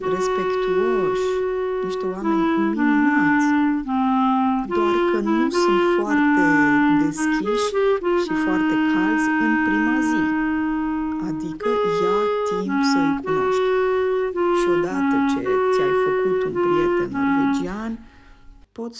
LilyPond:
\new Staff \with { instrumentName = "clarinet" } { \time 4/4 \tempo 4 = 109 fis'1 | e'4 d'2 c'4~ | c'8 f'4 e'8 f'4 d'4~ | d'4 dis'8 gis'8 g'8 f'8 dis'4~ |
dis'1~ | dis'4 gis'2 cis'4 | fis'2 f'4 cis'4 | fis'2 f'4 cis'4 | }